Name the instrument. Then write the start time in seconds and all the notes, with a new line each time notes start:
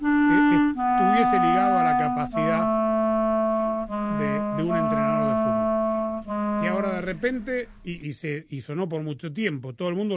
clarinet
0.00 D4
0.74 B3
2.31 A3
3.87 G#3
4.66 A3
6.24 G#3